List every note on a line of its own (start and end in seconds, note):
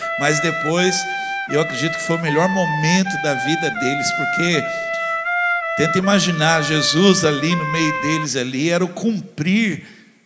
0.00 0.75 E5
0.76 1.48 G5
1.48 2.23 E5
2.25 3.00 A5
3.04 3.74 G5
3.74 4.49 F5
4.52 5.24 E5
5.24 5.61 F5
5.61 5.99 E5
6.02 7.50 D5
7.50 8.25 C5